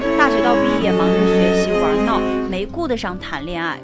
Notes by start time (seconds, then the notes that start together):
0.00 A3 C#4 E4 C#5
0.44 G#3
0.80 F#3 A4 D#5
1.66 G#3 C4 G#4
2.10 F#4